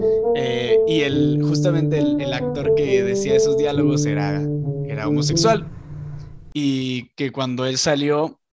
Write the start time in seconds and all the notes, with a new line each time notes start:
0.00 A3
0.22 A#3
0.66 A3
1.10 D3
1.96 D4
2.18 C#4
2.39 B3
2.63 A3
2.86 G3
3.26 A3
3.74 D3
4.62 C#3
5.02 D3
5.30 E3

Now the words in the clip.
Eh, y el, justamente el, actor que decía esos diálogos era, era homosexual y que cuando él salió,